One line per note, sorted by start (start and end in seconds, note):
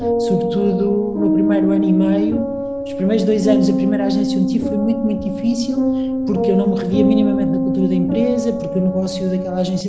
0.00 1.14 A#3
1.14 2.30 D#4
2.30 3.43 C#4
3.43 4.58 C4
4.61 5.76 C#4
5.76 6.34 C4
6.34 6.92 A#3
6.92 8.07 C4
8.08 9.81 C#4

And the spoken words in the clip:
sobretudo no primeiro ano e meio, os primeiros dois anos, a primeira agência onde tive foi muito, muito difícil, porque eu não me revia minimamente na cultura da empresa, porque o negócio daquela agência